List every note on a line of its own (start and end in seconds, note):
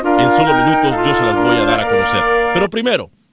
0.00 0.45 D4
0.00 0.44 F4
0.00 0.91 A#4
0.00 0.46 F5
0.45 1.32 D#4
0.45 0.90 D#4
0.45 0.90 G5
0.90 1.80 F4
0.90 1.35 A4
0.90 2.67 F5
1.32 1.77 D4
1.32 1.56 A#4
1.56 1.78 C5
1.80 2.67 A#3
1.80 2.67 A#4
1.80 2.67 D5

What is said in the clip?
En solo minutos yo se las voy a dar a conocer. Pero primero,